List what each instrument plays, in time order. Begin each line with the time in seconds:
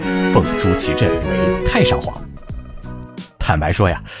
0.00 cello F#3, viola C#4, violin A#4 F#5
0.41 cello G#3, viola B3, violin G#4 E5
0.60 cello A#3, viola C#4
0.82 cello B3, viola D#4, violin F#4 D#5
1.01 viola E4, violin G#4
1.21 cello F#3, viola F#4, violin A#4 C#5
1.60 cello B2, violin B4